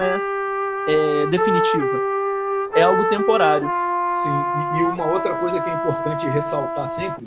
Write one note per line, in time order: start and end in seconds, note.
0.00 1.35 G4
1.36 1.79 A4
1.79 2.69 G4
2.72 3.16 A4
3.16 3.61 G4
3.62 4.97 F4
4.98 7.20 E4